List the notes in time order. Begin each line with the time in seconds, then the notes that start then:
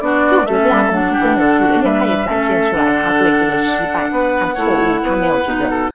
0.00 B3 D4 F#4 D5
0.45 A3 C#4 A4 E5
0.71 G3
0.90 F#3 D4 F#5
1.12 G4
1.19 E3
1.37 D3 A4
1.60 F#4
1.83 G3 B4 E5
2.27 A3 C#4 A4
2.72 D3 D4 F#5
3.65 D4
4.11 B3 B4
4.54 A3 E4 C#5
5.02 B3 B4
5.45 B2 D#4
5.69 A4